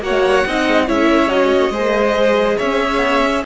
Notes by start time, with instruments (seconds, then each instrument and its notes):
0.00 cello A#3, viola F#4, violin C#5 F#5
0.46 cello C4, viola D#4, violin D#5
0.86 cello C#4, viola E4, violin C#5 E5
1.29 viola F#4, violin D#5
1.69 cello G#3, viola G#4, violin C5
2.57 cello C#4, violin C#5 E5